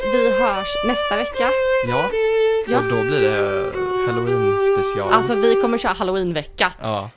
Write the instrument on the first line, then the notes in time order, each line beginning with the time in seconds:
violin
0.00 C5
0.52 D5
1.34 C5
1.86 B4
2.11 A4
2.66 G4
3.74 F#4
4.25 G4
5.04 F#4
5.30 G4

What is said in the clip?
vi hörs nästa vecka. Ja, Ja. och då blir det halloween special. Alltså vi kommer köra halloweenvecka. Ja,